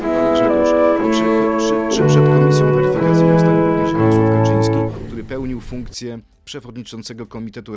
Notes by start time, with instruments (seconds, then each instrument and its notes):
0.00 double bass G#3, horn B3, clarinet E4, flute E5
0.48 flute D5
0.99 horn A3, double bass A3, flute C#5
1.98 double bass D3, clarinet F#4, flute B4
2.48 horn G#3
2.72 horn F#3
2.95 double bass E3, horn G#3, clarinet E4
3.94 double bass A2, horn C#4, flute A4